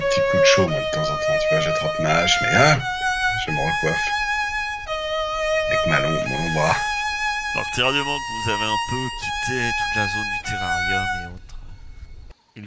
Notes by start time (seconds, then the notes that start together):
0.00 C#5
0.67 D#5
2.07 F5
2.79 F#5
3.47 G#5
4.86 D#5
6.25 G#5
7.82 A#5
9.21 G#5
10.43 F#5